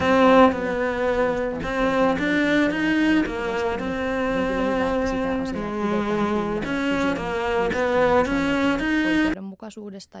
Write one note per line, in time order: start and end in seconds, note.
0.00 0.52 C4
0.52 1.60 B3
1.63 2.17 C4
2.18 2.70 D4
2.70 3.24 D#4
3.26 3.79 A#3
3.79 5.54 C4
5.54 6.62 G#3
6.64 7.16 C#4
7.16 7.70 A#3
7.73 8.25 B3
8.25 8.79 C#4
8.79 9.33 D#4